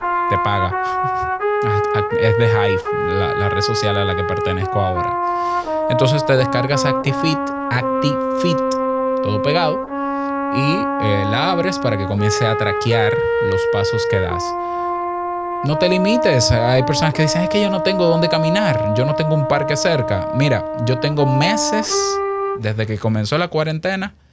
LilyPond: \new Staff \with { instrumentName = "trombone" } { \time 4/4 \tempo 4 = 85 f'4 fis'4 gis'4 ais'4 | gis'2~ gis'8 fis'8 f'4 | dis'4 cis'8 c'8 cis'4 c'4~ | c'2 cis'2~ |
cis'4~ cis'16 gis'4 ais'4.~ ais'16~ | ais'16 f'2 dis'4. d'16~ | d'16 dis'2.~ dis'8.~ | dis'2 d'4 g'4 | }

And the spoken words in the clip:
te paga. Es de Hive, la red social a la que pertenezco ahora. Entonces te descargas ActiveFit, ActiveFit, todo pegado, y eh, la abres para que comience a traquear los pasos que das. No te limites. Hay personas que dicen, es que yo no tengo dónde caminar, yo no tengo un parque cerca. Mira, yo tengo meses desde que comenzó la cuarentena